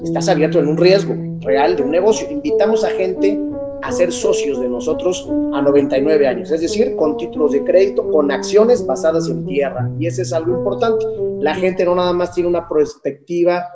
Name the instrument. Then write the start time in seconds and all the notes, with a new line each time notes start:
tuba
0.00 E3
1.45 A3
1.76 B3
2.10 C#4
2.46 A3
3.16 D4
3.51 C#4
3.87 B3
4.21 A3
4.53 B3
4.90 C#4
5.27 D4
5.94 G#3
6.27 F#3
6.67 G#3
7.00 A#3
7.34 B3
8.02 G3
8.76 F#3
9.10 E3
9.44 F#3
9.77 B2
10.49 B3
10.84 A3
11.16 G3
11.54 F#3